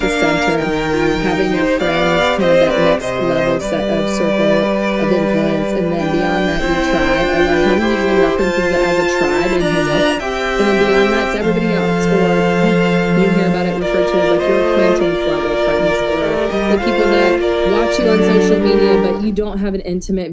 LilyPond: <<
  \new Staff \with { instrumentName = "violin" } { \time 4/4 \tempo 4 = 100 f''4 g''2 f''4 | dis''8 d''8 dis''4 d''2~ | d''2 g''2~ | g''2 a''2 |
ais''4 g''2 f''4~ | f''2. d''4 | dis''4 d''2~ d''8 dis''8 | f''4 d''2 ais'4 | }
  \new Staff \with { instrumentName = "violin" } { \time 4/4 ais'2~ ais'8 c''8 d''4 | c''8 b'8 c''4 b'2~ | b'2. c''4~ | c''8 b'8 c''2. |
d''4 e''2 c''4~ | c''2. ais'4 | c''4 ais'2. | c''4 ais'4 a'4 g'4 | }
  \new Staff \with { instrumentName = "viola" } { \time 4/4 d'4 dis'8 f'8 g'2~ | g'1~ | g'2 d'4 e'4 | f'4 g'4 f'2~ |
f'4 g'2 a'4~ | a'2. f'4~ | f'2. g'4 | f'2 d'2 | }
  \new Staff \with { instrumentName = "cello" } { \time 4/4 ais4 dis4 dis'4 b4 | c'4 c4 g2~ | g2. c'4 | d'4 e'4 f'4. e'8 |
d'4 c'2 f4~ | f2. ais4 | a4 ais2 a8 g8 | a4 ais4 fis4 g4 | }
>>